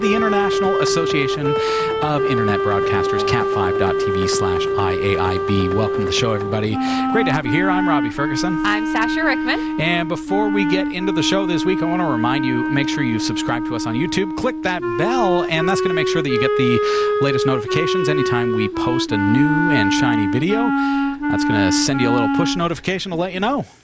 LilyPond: \new Staff \with { instrumentName = "clarinet" } { \time 4/4 \tempo 4 = 85 g'2 a'4 g'4~ | g'1~ | g'4. c'4 d'4 dis'8~ | dis'2~ dis'8 d'4 dis'8~ |
dis'1~ | dis'4 f'4 fis'4 gis'4~ | gis'4 fis'4. e'8 d'4~ | d'4 cis'4 d'4 cis'4 | }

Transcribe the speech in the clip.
the International Association of Internet Broadcasters, cat5.tv slash IAIB. Welcome to the show, everybody. Great to have you here. I'm Robbie Ferguson. I'm Sasha Rickman. And before we get into the show this week, I want to remind you make sure you subscribe to us on YouTube. Click that bell, and that's going to make sure that you get the latest notifications anytime we post a new and shiny video. That's going to send you a little push notification to let you know.